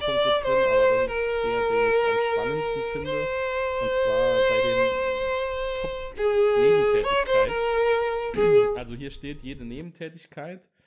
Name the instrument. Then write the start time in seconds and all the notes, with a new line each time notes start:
violin
0.00 D5
0.43 C5
1.07 A#4
3.04 C5
6.17 G#4
7.03 C#5
7.26 C5
7.47 A#4
8.34 G#4